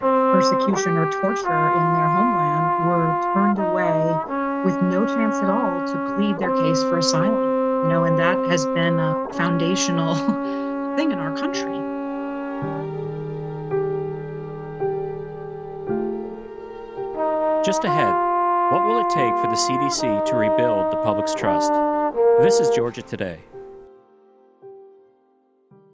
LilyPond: \new Staff \with { instrumentName = "trombone" } { \time 4/4 \tempo 4 = 84 c'4 g'4 f'2~ | f'4 dis'4 cis'2~ | cis'4 c'2.~ | c'4 cis'2.~ |
cis'2 gis'2~ | gis'1 | dis'4 f'2. | dis'2 d'4 ais4 | }